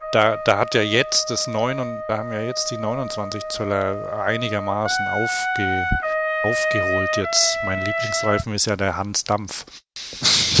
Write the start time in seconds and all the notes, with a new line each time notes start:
0.00 D#5
4.84 F#5
6.02 D#5
7.23 E5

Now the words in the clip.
Da, da hat ja jetzt das 9 und da haben ja jetzt die 29 Zöller einigermaßen aufge, aufgeholt jetzt. Mein Lieblingsreifen ist ja der Hans Dampf.